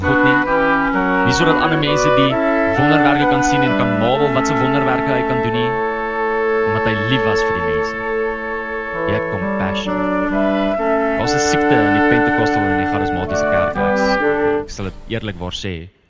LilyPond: <<
  \new Staff \with { instrumentName = "flute" } { \time 4/4 \tempo 4 = 131 b'2 ais'4 b'8 cis''8 | d''4 e''4 fis''2 | e''1 | cis''1~ |
cis''1~ | cis''4. d''4 e''4.~ | e''8 fis''2.~ fis''8~ | fis''4 d''4 b'4 a'4 | }
  \new Staff \with { instrumentName = "oboe" } { \time 4/4 fis'4 g'4 fis'2 | b'4 a'2 b'4~ | b'4 a'2.~ | a'1~ |
a'1~ | a'2~ a'8 b'4 a'8~ | a'1~ | a'4 fis'4 g'2 | }
  \new Staff \with { instrumentName = "clarinet" } { \time 4/4 d'4 cis'2 d'8 e'8 | fis'4 e'4 d'2~ | d'4 cis'2. | e'1~ |
e'1~ | e'4. d'2 cis'8~ | cis'8 d'2.~ d'8~ | d'4 a4 b8 c'8 d'4 | }
  \new Staff \with { instrumentName = "bassoon" } { \time 4/4 b4 e4 fis4 b,4 | b4 cis'4 d'4 b4 | g4 a2.~ | a1~ |
a2.~ a8 e8~ | e8 g4 fis4 g4 a8~ | a8 d2.~ d8~ | d2 g4 d4 | }
>>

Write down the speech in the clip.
God nie." Nie sodat ander mense die wonderwerke kan sien en kan marvel wat se wonderwerke hy kan doen nie, omdat hy lief was vir die mense. He had compassion. Daar's 'n siekte in die Pentekostal en die charismatiese kerke. Ek ek sal dit eerlikwaar sê